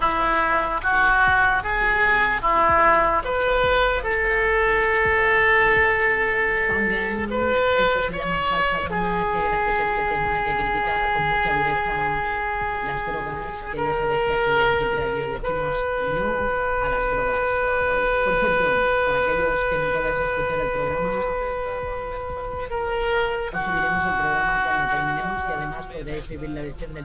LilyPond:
\new Staff \with { instrumentName = "oboe" } { \time 4/4 \tempo 4 = 74 e'4 fis'4 gis'4 e'4 | b'4 a'2.~ | a'4 b'4 cis''4 gis'4~ | gis'1~ |
gis'4 ais'2 b'4~ | b'1~ | b'1 | ais'4 fis'2. | }